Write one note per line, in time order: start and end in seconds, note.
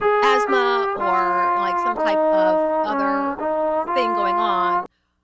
0.00 0.48 G#4
0.48 0.96 G4
0.99 1.96 F4
1.96 2.89 D#4
2.89 3.37 C#4
3.39 3.87 D#4
3.87 4.83 F4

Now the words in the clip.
asthma or like some type of other thing going on